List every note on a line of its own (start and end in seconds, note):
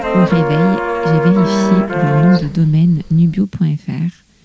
0.00 0.27 A3
0.00 0.29 C4
0.00 0.29 C5
0.00 0.26 D#5
0.26 1.88 A#3
0.26 1.35 F4
0.26 1.87 C#5
0.32 1.40 A#3
1.35 1.87 G3
1.35 1.89 E4
1.87 2.42 F3
1.87 2.41 A3
1.87 2.42 F4
1.87 2.43 C5